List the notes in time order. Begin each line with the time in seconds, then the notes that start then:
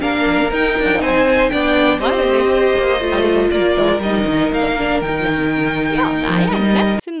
0.00 A#3 D4 A#4 F5
0.51 D#4 G5
0.79 D4
1.00 C4 C5 G#5
1.49 B3 D4 D5 G5
1.98 C4 G4 C5 D#5
2.78 A#3
3.00 A3 F4
3.50 A#3 A#4 D5
3.78 G#3
3.99 G3 D#4 D#5
4.26 D#3
4.52 A#3 F5
4.78 D4
5.01 D#3 D#4 G5
6.29 F3
6.48 G3 D#5